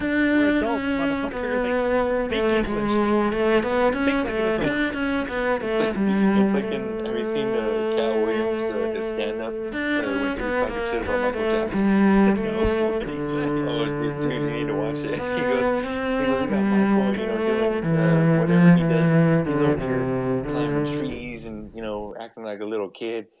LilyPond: \new Staff \with { instrumentName = "cello" } { \time 4/4 \tempo 4 = 91 d'4 cis'4 b4. a8 | gis4 a8 b8 cis'8 a8 d'8 cis'8 | b8 a8 g4 a2~ | a2~ a8. d'8 cis'8 b16~ |
b16 ais8 b8 a8 g4 a4 d16~ | d2. b4 | c'4 g4 a4 e4 | f8 e4 d8 c4 d4 | }